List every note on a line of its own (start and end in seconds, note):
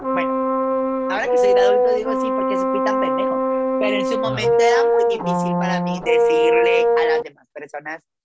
0.00 1.20 C4
1.23 2.01 B3
2.01 4.39 C4
4.39 5.19 A#3
5.21 6.01 F3
6.04 7.23 A#3